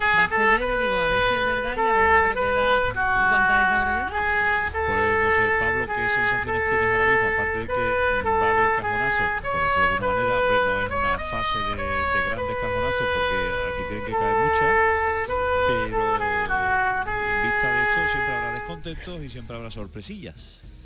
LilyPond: \new Staff \with { instrumentName = "oboe" } { \time 4/4 \tempo 4 = 102 gis'8 a'8 b'2 a'4 | b'4 fis'2 gis'4 | a'2 gis'4 a'4~ | a'4 b'4 a'4 gis'4 |
cis''4 b'4. cis''8 dis''4 | cis''4 b'2. | a'2 b'4 a'8 gis'8 | fis'4 gis'2. | }